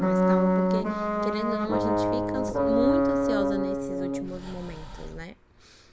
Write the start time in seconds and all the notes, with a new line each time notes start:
0.00 F#3
0.83 G#3
1.68 G#2
2.53 C#3